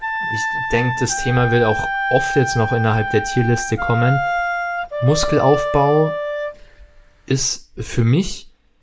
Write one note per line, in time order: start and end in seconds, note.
0.00 1.08 A5
1.08 3.76 G5
3.76 4.85 F5
4.90 6.54 D5